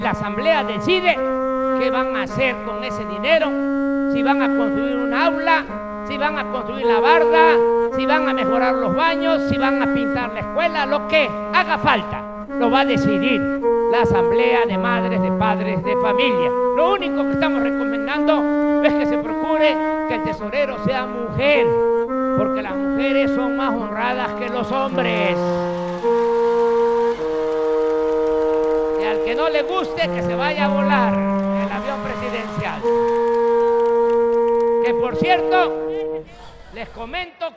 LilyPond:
\new Staff \with { instrumentName = "bassoon" } { \time 4/4 \tempo 4 = 53 gis4 c'4 gis4 cis'4~ | cis'4 gis4 ais4 c'4 | cis'4 gis2 cis'4 | ais4 fis4 b4 cis'4 |
d'4 dis'4 gis4 ais8 c'8 | cis'4 gis4 f4 ais4 | dis2~ dis8 f8 g4 | gis4 ais2 dis4 | }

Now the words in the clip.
la asamblea decide qué van a hacer con ese dinero, si van a construir un aula, si van a construir la barda, si van a mejorar los baños, si van a pintar la escuela, lo que haga falta, lo va a decidir la Asamblea de Madres, de Padres, de Familia. Lo único que estamos recomendando es que se procure que el tesorero sea mujer, porque las mujeres son más honradas que los hombres. Y al que no le guste, que se vaya a volar en el avión presidencial. Que por cierto, les comento